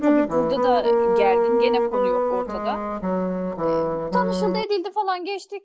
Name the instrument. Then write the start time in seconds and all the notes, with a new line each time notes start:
bassoon
0.00 D4
0.28 E3
0.54 B3
0.82 A#3
1.90 B3
2.46 G#3
3.01 F#3
3.56 E3
4.10 F#3